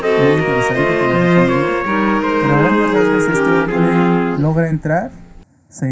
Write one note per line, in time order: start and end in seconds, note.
0.00 0.37 C4
0.00 0.74 F#4
0.00 0.38 A4
0.00 1.47 D#5
0.38 0.73 A#3
0.38 0.74 A#4
0.73 1.10 A3
0.73 1.84 F4
0.73 1.84 C5
1.12 1.48 F3
1.47 1.84 A#3
1.47 2.21 C#5
1.85 2.21 G3
1.85 3.31 D#4
1.85 2.57 A#4
2.21 2.93 G#3
2.21 2.95 C5
2.57 3.30 G#4
2.93 3.66 D#3
2.93 3.67 A#4
3.31 3.68 C#4
3.31 3.68 G4
3.66 4.39 F3
3.66 4.41 C4
3.66 4.43 F4
3.66 4.40 G#4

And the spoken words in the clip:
muy interesante, te la recomiendo. Pero a grandes rasgos este hombre logra entrar se